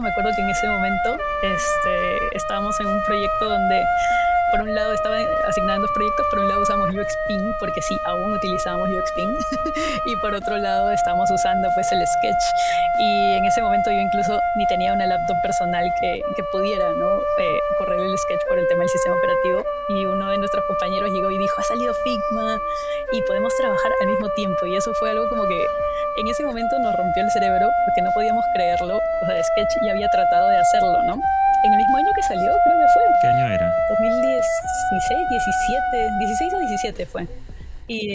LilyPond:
\new Staff \with { instrumentName = "flute" } { \time 4/4 \tempo 4 = 52 f''4 d''4 dis''4 f''4 | dis''4 d''4 dis''2~ | dis''4 f''2.~ | f''2 d''2 |
c''4 d''2. | c''4 d''2 f''4~ | f''4 e''4 f''4 g''4 | f''4 e''4 fis''2 | }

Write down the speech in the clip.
me acuerdo que en ese momento este, estábamos en un proyecto donde por un lado estaba asignada en dos proyectos, por un lado usamos UXPin, porque sí, aún utilizábamos UXPin, y por otro lado estamos usando pues el Sketch. Y en ese momento yo incluso ni tenía una laptop personal que, pudiera ¿no? Eh, correr el Sketch por el tema del sistema operativo. Y uno de nuestros compañeros llegó y dijo, ha salido Figma y podemos trabajar al mismo tiempo. Y eso fue algo como que en ese momento nos rompió el cerebro porque no podíamos creerlo. O sea, Sketch ya había tratado de hacerlo, ¿no? en el mismo año que salió, creo que fue. ¿Qué año era? 2016, 17, 16 o 17 fue. Y,